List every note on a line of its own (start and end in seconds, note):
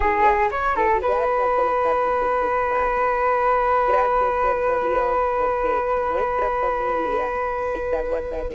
0.00 0.49 G#4
0.51 0.75 C#5
0.75 1.00 A4
1.01 8.51 B4